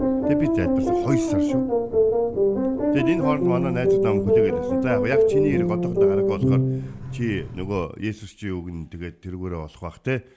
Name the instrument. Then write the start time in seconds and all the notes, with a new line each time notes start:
tuba
0.00 C4
0.22 D4
0.43 E4
0.63 C4
0.86 F4
1.07 E4
1.27 D4
1.48 C4
1.68 A#3
1.92 A3
2.11 A#3
2.35 G3
2.55 C4
2.79 D4
2.98 E4
3.20 C4
3.39 F3
3.83 G3
4.26 A3
4.48 B3
4.68 C4
4.86 B3
5.11 A3
5.30 G3
5.52 F3
5.95 G3
6.41 C3